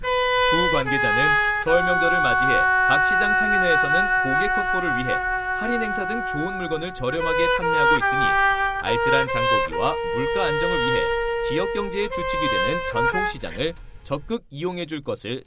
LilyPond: \new Staff \with { instrumentName = "oboe" } { \time 4/4 \tempo 4 = 144 b'2 gis'2 | fis'1~ | fis'1~ | fis'1~ |
fis'4~ fis'16 b'4 ais'4 g'8.~ | g'4~ g'16 ais'4 c''4 ais'8.~ | ais'1~ | ais'4 c''2 ais'8 gis'8 | }